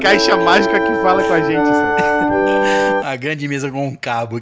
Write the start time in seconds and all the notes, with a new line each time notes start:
0.00 C#4 E4 A4 G5
1.51 D4 F#5
2.28 G3 B4 G5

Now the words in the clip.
caixa mágica que fala com a gente, César. A grande mesa com um cabo.